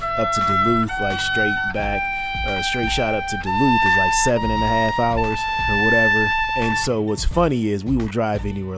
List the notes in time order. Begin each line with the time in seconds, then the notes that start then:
0.00 E5
0.88 F#5
1.75 G5
3.45 A5
4.35 A#5
5.16 A5